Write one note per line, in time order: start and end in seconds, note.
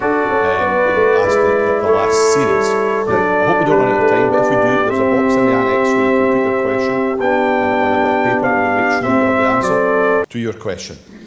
0.00 0.27 D4
0.00 1.21 F#4
0.00 0.62 A4
0.00 1.84 D5
0.29 0.59 C#4
0.59 0.89 B3
0.59 1.85 B4
0.94 1.24 A3
1.22 1.84 G#3
1.22 3.05 E4
1.84 2.44 A3
1.84 3.69 A4
1.84 3.06 C#5
2.44 3.05 G3
3.06 3.65 F#3
3.06 4.86 D4
3.06 3.67 D5
3.65 3.96 G3
3.65 9.66 G4
3.65 4.31 B4
3.99 4.29 A3
4.29 4.89 B3
4.29 4.90 D5
4.86 7.16 C4
4.86 7.19 C4
4.86 7.19 E5
7.20 9.03 B3
7.20 9.02 D4
7.20 8.42 G5
8.42 9.03 F5
9.02 10.24 C4
9.02 9.60 C4
9.02 9.62 E5
9.60 10.22 F#3
9.60 10.24 D5
9.67 10.24 A4